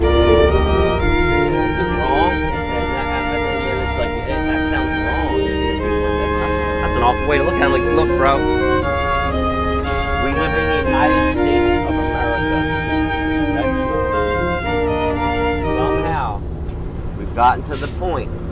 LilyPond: <<
  \new Staff \with { instrumentName = "violin" } { \time 4/4 \tempo 4 = 119 d''4 dis''4 f''4 g''4~ | g''4 f''2.~ | f''8 g''2 ais''4 gis''8~ | gis''1~ |
gis''8 fis''4 f''4 dis''4 f''8~ | f''8 g''4 gis''4 f''4 g''8~ | g''1 | f''4. dis''8 f''4 dis''4 | }
  \new Staff \with { instrumentName = "flute" } { \time 4/4 ais'1~ | ais'1~ | ais'2.~ ais'8 c''8~ | c''2~ c''8 cis''4. |
c''8 ais'8 c''8 cis''4 dis''4 cis''8~ | cis''4. c''4 ais'4.~ | ais'2. c''4~ | c''4 ais'2. | }
  \new Staff \with { instrumentName = "viola" } { \time 4/4 f'4 g'4 f'4. dis'16 d'16 | dis'4 d'2.~ | d'8 dis'2.~ dis'8~ | dis'2~ dis'8 f'4.~ |
f'8 fis'4 gis'2~ gis'8~ | gis'8 ais'4 dis'4 f'4 dis'8~ | dis'1~ | dis'4 d'2 g'4 | }
  \new Staff \with { instrumentName = "tuba" } { \time 4/4 ais8 a8 g8 f8 dis8 d8 dis8 f8 | g8 dis8 ais2.~ | ais8 dis'2 g4 gis8~ | gis2~ gis8 cis'8 c'8 ais8 |
cis'8 dis'4 cis'4 c'4 cis'8~ | cis'8 ais4 c'4 d'4 dis'8~ | dis'8 dis4 dis'4 d'8 c'8 ais8 | gis8 f8 ais2 dis4 | }
>>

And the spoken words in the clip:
you know, is it wrong? And, that, uh, and, then it's like it, that sounds wrong. You know, people might say that's, that's that's an awful way to look at it. I'm like, look, bro, we live in the United States of America. Okay? Somehow, we've gotten to the point